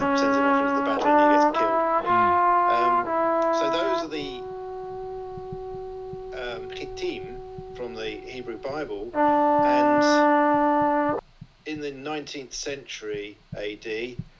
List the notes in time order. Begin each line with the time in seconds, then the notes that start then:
0.00 C#4
1.04 D4
1.53 E4
2.04 F4
3.05 E4
4.06 F#4
9.13 D4